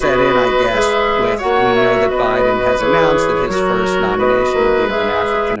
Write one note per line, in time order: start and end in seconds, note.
0.00 0.72 B3
0.00 0.69 F#4
0.00 1.37 B4
0.00 0.69 D#5
0.70 1.43 G#3
0.70 1.39 G#4
0.70 1.39 E5
1.37 2.09 A#3
1.37 2.78 F#4
1.37 2.07 C#5
1.37 1.74 F#5
1.75 2.09 E5
2.09 2.79 B3
2.09 3.49 B4
2.09 2.79 D#5
2.79 3.47 E3
2.79 3.49 G#4
2.79 4.18 C#5
3.47 4.17 F#3
3.47 4.89 F#4
3.47 4.18 A#4
4.17 4.52 B3
4.17 5.56 B4
4.17 4.88 D#5
4.53 4.87 A#3
4.87 5.56 G#3
4.87 5.56 G#4
4.87 5.56 E5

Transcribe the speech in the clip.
that in, I guess, with we know that Biden has announced that his first nomination will be of an African